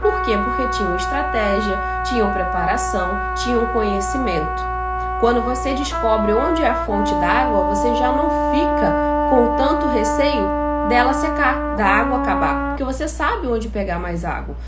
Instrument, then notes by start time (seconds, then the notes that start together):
trombone
0.01 F#4
5.90 E4
6.89 D4
11.81 C#4